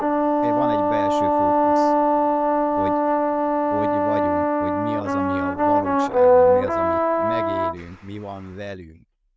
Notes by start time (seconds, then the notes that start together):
0.00 D4
5.04 C#4
5.57 D4
5.83 C#4
6.12 B3
6.66 E4